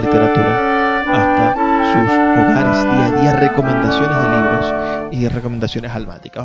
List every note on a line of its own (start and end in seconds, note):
0.00 0.51 D4
0.00 1.01 A4
0.00 1.56 D5
0.00 1.03 F#5
0.53 1.04 C#4
1.01 1.53 B3
1.01 1.53 D4
1.01 1.54 G5
1.53 2.04 C#4
1.53 2.05 E4
1.53 2.58 A4
1.53 1.78 A5
1.78 2.04 G5
2.04 2.56 D4
2.04 3.36 D4
2.04 2.57 F#5
2.56 3.05 G3
2.56 3.09 B4
2.56 2.83 E5
2.85 2.96 F#5
2.96 3.09 G5
3.05 3.56 A3
3.05 3.61 A4
3.05 3.58 F#5
3.38 3.60 B3
3.58 4.10 A2
3.58 4.10 C#4
3.58 3.85 G4
3.58 3.83 E5
3.85 5.13 F#4
3.85 5.13 D5
4.10 5.12 D3
4.10 5.13 A3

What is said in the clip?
literatura hasta sus hogares día a día, recomendaciones de libros y recomendaciones almáticas.